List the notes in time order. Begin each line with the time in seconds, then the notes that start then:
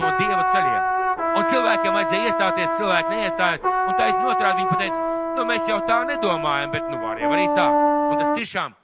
0.01 F#4
1.17 E4
3.63 F#4
4.83 E4
7.19 D4